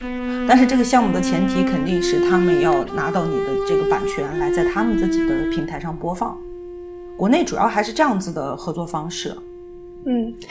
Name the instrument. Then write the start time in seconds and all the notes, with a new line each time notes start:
viola
0.01 B3
0.98 C4
1.88 F4
2.87 G4
4.31 F4
4.76 E4
5.70 F4